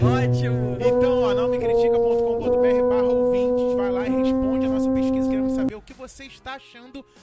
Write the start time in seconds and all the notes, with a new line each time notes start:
0.00 B2
0.80 B3
1.61 A#3
2.43 B3
4.05 C4